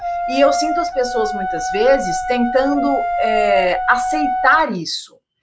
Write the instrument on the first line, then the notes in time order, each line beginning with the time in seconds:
flute
0.00 F5
0.90 F#5
2.75 F5
3.68 F#5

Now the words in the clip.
E eu sinto as pessoas muitas vezes tentando é, aceitar isso